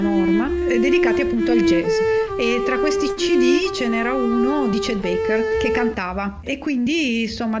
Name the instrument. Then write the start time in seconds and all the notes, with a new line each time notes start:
viola
0.00 E4
0.46 F4
1.38 E4
1.83 A4
2.27 G4
3.18 F4
3.64 G4
5.03 A4